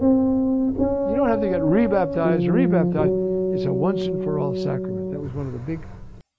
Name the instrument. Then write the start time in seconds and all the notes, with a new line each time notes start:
tuba
0.00 C4
0.78 C#4
2.23 F3
2.97 F#3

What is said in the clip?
You don't have to get rebaptized, rebaptized. It's a once and for all sacrament. That was one of the big